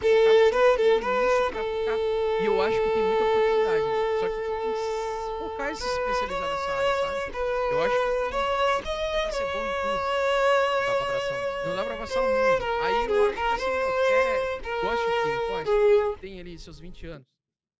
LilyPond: \new Staff \with { instrumentName = "violin" } { \time 4/4 \tempo 4 = 119 a'4 b'8 a'8 b'4 a'4~ | a'1~ | a'2.~ a'8 b'8~ | b'8 cis''2 b'4.~ |
b'8 cis''4 dis''4 cis''4.~ | cis''1 | c''4 ais'4 gis'8 ais'8 c''4~ | c''4 ais'2 gis'4 | }